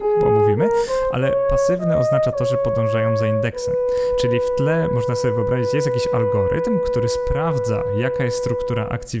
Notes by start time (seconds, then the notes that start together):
0.00 G#4
0.57 A#4
0.87 C5
1.20 C#5
1.79 D#5
2.32 C#5
3.52 B4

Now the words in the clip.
omówimy, ale pasywne oznacza to, że podążają za indeksem. Czyli w tle można sobie wyobrazić, jest jakiś algorytm, który sprawdza, jaka jest struktura akcji